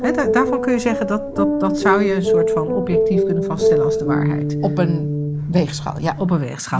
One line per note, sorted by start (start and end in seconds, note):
0.00 0.22 B3
0.23 0.45 A3
0.45 0.88 B3
0.88 1.32 C#4
1.35 1.80 D4
1.80 2.23 G3
2.23 2.67 A3
2.67 2.89 B3
2.90 3.12 A3
3.12 3.57 G3
3.59 4.02 A3
4.02 5.36 D3